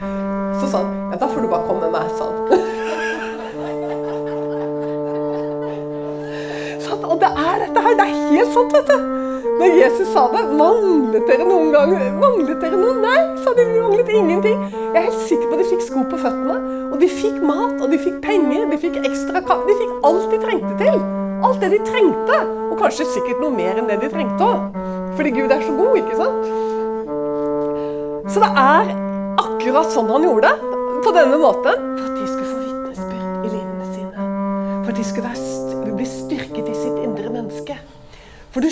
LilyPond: \new Staff \with { instrumentName = "bassoon" } { \time 4/4 \tempo 4 = 51 g4 a2 d4~ | d2~ d8 d'4 c'8 | ais8 a4 ais8 g8 c'4 f8 | g8 a8 ais8 c'4 cis'4 d'8 |
cis'8 b8 a8 g4 a4 b8 | a8 g8 fis8 a4. d4 | g4 a4 b4 c'4 | fis4 g4 c4 d4 | }